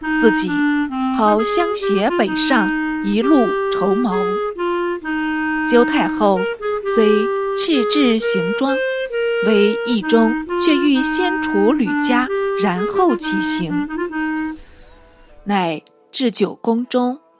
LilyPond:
\new Staff \with { instrumentName = "clarinet" } { \time 4/4 \tempo 4 = 132 dis'4 d'4 c'8. dis'16 gis'4 | g'8 f'8 dis'2 g'4~ | g'4 gis'4 f'4 dis'4~ | dis'2 ais'8 gis'8 g'4~ |
g'4 gis'4 ais'4 c''4 | ais'2 dis'4 f'4 | dis'2 d'4 g'4 | gis'8 g'16 f'16 dis'4 d'8 dis'16 f'16 dis'4 | }